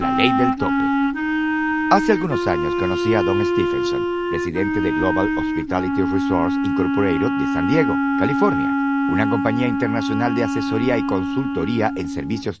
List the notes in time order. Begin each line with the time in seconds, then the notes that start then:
0.00 C4
0.57 C#4
1.13 D#4
2.29 F4
4.52 D#4
5.66 C#4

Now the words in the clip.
la ley del tope. Hace algunos años conocí a Don Stephenson, presidente de Global Hospitality Resource Incorporated de San Diego, California, una compañía internacional de asesoría y consultoría en servicios